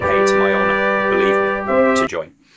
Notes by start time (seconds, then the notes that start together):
0.00 G3 G4 B4 D5
1.66 C4 C5 E5